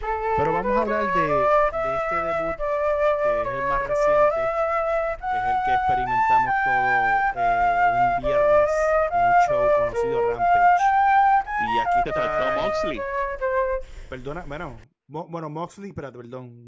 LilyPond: \new Staff \with { instrumentName = "flute" } { \time 4/4 \tempo 4 = 139 a'4. b'8 cis''4 d''4 | e''2 d''2 | cis''4 d''4 e''2 | fis''2 a''4 g''4~ |
g''4 f''2 d''4 | dis''4 f''4 d''4 ais'4 | f''4 g''4. gis''8 ais''8 f''8 | dis''2 cis''4 c''4 | }